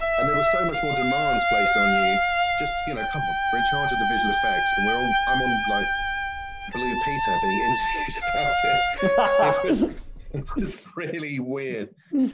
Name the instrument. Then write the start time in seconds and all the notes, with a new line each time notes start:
violin
0.00 E5
0.72 F5
2.96 G5
6.72 A5
8.21 F5
8.97 C#5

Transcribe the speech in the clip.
And there was so much more demands placed on you. Just you know, come on, we're in charge of the visual effects, and we're on. I'm on like Blue Peter being interviewed about it. it, was, it was really weird